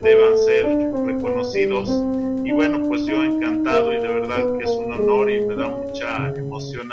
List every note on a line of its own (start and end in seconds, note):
0.02 0.63 A3
0.63 0.92 D4
0.92 1.22 C4
1.22 1.53 B3
1.53 1.84 G3
1.86 2.48 C4
2.48 3.07 D4
3.07 3.69 D#4
3.70 4.32 A#3
4.35 4.63 B3
4.63 4.94 A#3
4.96 5.56 G#3
5.56 6.17 C#4
6.17 6.79 C#3